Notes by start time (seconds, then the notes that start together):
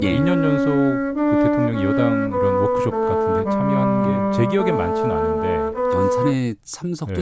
0.00 C#4
1.14 D4
1.72 C#4
2.30 B3
2.90 A3
3.44 G3
4.56 A3
5.74 B3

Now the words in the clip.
예. 2년 연속 그 대통령이 여당 이런 워크숍 같은데 참여한 게 음. 제 기억엔 많지는 않은데 연찬회 참석도 네.